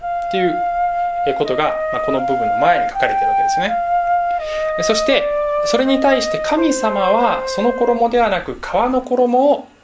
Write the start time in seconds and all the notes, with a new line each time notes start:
0.00 F5
1.44 D#5
2.17 F5
2.93 G5
3.66 F5
4.39 D#5
5.09 D5
5.83 D#5
6.56 C5